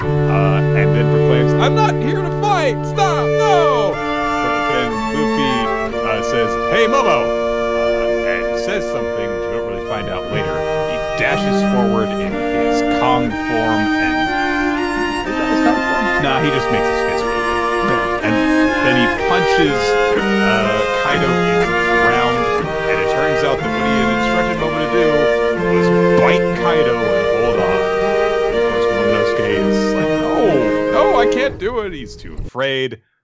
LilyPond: <<
  \new Staff \with { instrumentName = "violin" } { \time 4/4 \tempo 4 = 61 a'2. d''4 | f''4 a''8. e''16 d''2~ | d''2 dis''2~ | dis''8 f''4 g''4. ais''8 a''8~ |
a''8 ais''2 gis''4 g''8 | f''8 fis''8 f''2 dis''4 | f''4 d''4 c''4 d''4 | dis''4 d''4 dis''4 c''4 | }
  \new Staff \with { instrumentName = "viola" } { \time 4/4 fis'2. a'4 | d''4 cis''4 d''2~ | d''16 ais'2.~ ais'8.~ | ais'2.~ ais'8 dis''8~ |
dis''4. d''4 c''4 ais'8 | c''8 dis''4. d''4 ais'4 | c''4 ais'4 a'4 ais'4~ | ais'2.~ ais'8 gis'8 | }
  \new Staff \with { instrumentName = "cello" } { \time 4/4 d'1 | a'4. g'8 f'2~ | f'2~ f'8 g'4.~ | g'8 d'4 dis'4 f'4 dis'8 |
f'8 g'4 f'4 dis'8 f'8 g'8 | gis'8 ais'8 c''8 gis'8 f'8 ais'16 gis'16 g'4 | f'1 | g'4 f'4 dis'2 | }
  \new Staff \with { instrumentName = "double bass" } { \time 4/4 d1 | d'4 a4 ais2~ | ais2~ ais8 dis4 g8~ | g8 ais4 dis'4 d'4 c'8~ |
c'8 ais2 c'8 d'8 dis'8 | gis8 g8 gis8 f8 ais4 dis4 | a4 ais4 f4 ais8 gis8 | fis8 gis8 ais8 gis8 g8 dis8 gis4 | }
>>